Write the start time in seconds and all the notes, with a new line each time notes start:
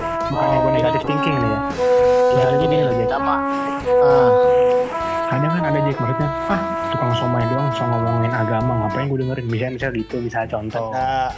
0.00 E4
0.34 D#4
1.06 C#4
1.75 B3
3.16 C#4
3.83 B3
4.91 E4
5.57 D#4
5.93 E4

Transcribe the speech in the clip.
Bukannya Oh, gue gini. negatif thinking nih ya. ya Maksudnya gue gini loh Jack. sama ah kadang kan ada Jack maksudnya ah tukang somai doang so ngomongin agama ngapain gue dengerin bisa misal gitu bisa contoh ada